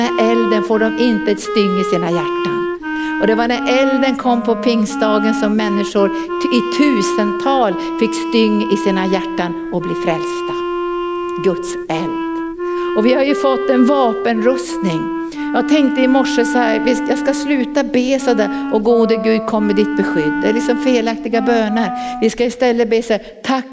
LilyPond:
\new Staff \with { instrumentName = "clarinet" } { \time 4/4 \tempo 4 = 86 f'4 dis'4 gis'4 f'4 | dis'4 cis'4 gis4 cis'4 | f'8 e'8 f'2 e'4~ | e'2 f'2~ |
f'4 e'4 f'4 g'4~ | g'8 f'8 e'4 d'2~ | d'2 cis'4 a4 | d'2~ d'8 c'8 b4 | }